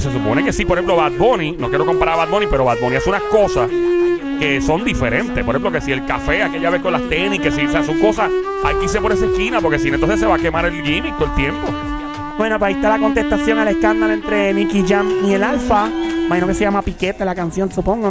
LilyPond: \new Staff \with { instrumentName = "viola" } { \time 4/4 \tempo 4 = 114 cis'4 f'2 fis'4 | gis'4 ais'4 gis'8 fis'8 f'4 | cis'4 b2 cis'4~ | cis'4 b8 cis'8 d'4 e'8 fis'8 |
g'4 fis'4 e'2 | d'1 | cis'4 d'4 e'4 d'8 e'8 | fis'4 b4 e'2 | }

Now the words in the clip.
se supone que sí. Por ejemplo, Bad Bunny, no quiero comparar a Bad Bunny, pero Bad Bunny hace unas cosas que son diferentes. Por ejemplo, que si el café, aquella vez con las tenis, que si, o sea, son cosas, aquí se por esa esquina, porque si no, entonces se va a quemar el gimmick todo el tiempo. Bueno, pues ahí está la contestación al escándalo entre Nicky Jam y el Alfa. Imagino que se llama Piquete la canción, supongo,